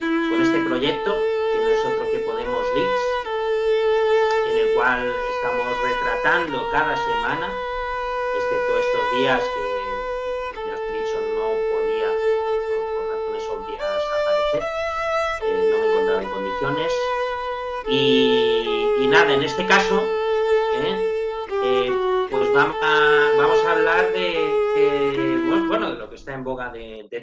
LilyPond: \new Staff \with { instrumentName = "violin" } { \time 4/4 \tempo 4 = 74 e'4 a'2 b'4 | a'2 b'2 | ais'4 b'2.~ | b'4 a'2.~ |
a'4 d''4 e''4 a'4 | b'2 a'4 gis'4 | a'2~ a'8 g'8 fis'8 gis'8 | a'2 gis'4 e'4 | }